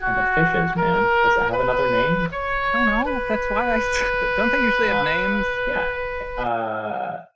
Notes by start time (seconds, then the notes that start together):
0.00 F#4
0.76 A#4
1.52 B4
2.31 C#5
3.05 B4